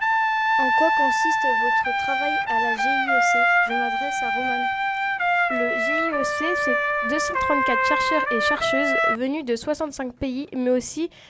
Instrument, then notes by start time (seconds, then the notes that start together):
trumpet
0.00 A5
1.84 G5
2.46 A5
2.77 G5
3.07 F5
3.69 G5
5.19 F5
5.49 E5
6.11 D5
7.34 C5
8.25 D5
8.60 E5